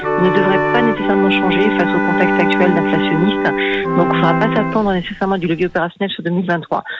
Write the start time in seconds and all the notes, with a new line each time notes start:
0.00 D3 F#4 A4 D5
0.95 G3 D4 G4 B4
3.82 E3 C4 C5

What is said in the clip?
ne devrait pas nécessairement changer face au contexte actuel d'inflationniste. Donc, il ne faudra pas s'attendre nécessairement du levier opérationnel sur 2023.